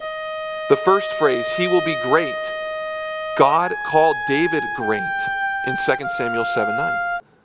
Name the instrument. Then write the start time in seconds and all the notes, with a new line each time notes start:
clarinet
0.00 D#5
3.60 G#5
4.80 G5
6.00 F5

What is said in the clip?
The first phrase, he will be great. God called David great in 2 Samuel 7 9.